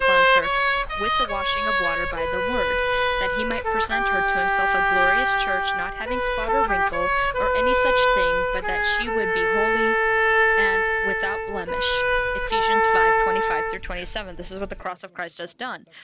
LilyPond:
\new Staff \with { instrumentName = "oboe" } { \time 4/4 \tempo 4 = 139 c''4 cis''4 dis''4 cis''4~ | cis''4 b'2.~ | b'8 a'8 g'2.~ | g'2 b'4 a'8 g'8 |
cis''4 b'2. | gis'4 a'2.~ | a'2. b'4~ | b'4 a'2. | }